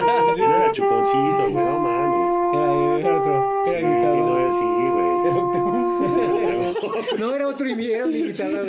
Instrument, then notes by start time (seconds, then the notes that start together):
saxophone
0.00 A#4
0.36 A4
0.75 G4
1.50 F4
2.99 G4
3.76 F4